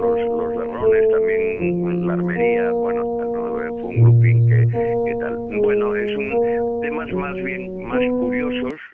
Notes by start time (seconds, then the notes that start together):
0.00 A#3
0.79 A3
1.59 F3
2.35 A#3
3.95 A#2
4.73 A#3
5.52 G#3
6.30 A#3
7.10 F#3
7.92 B3